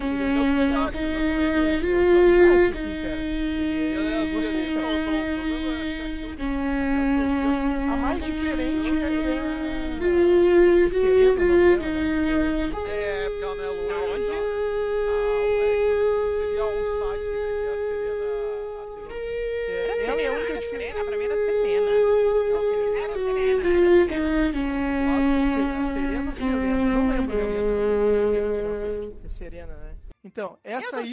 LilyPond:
\new Staff \with { instrumentName = "viola" } { \time 4/4 \tempo 4 = 66 cis'4 dis'4 f'4 dis'4~ | dis'2. cis'4~ | cis'4 dis'2 f'4 | fis'8 f'8 dis'4 gis'2~ |
gis'1~ | gis'4 ais'2 gis'4~ | gis'4. fis'8 f'8 dis'8 cis'4~ | cis'4 c'4 gis2 | }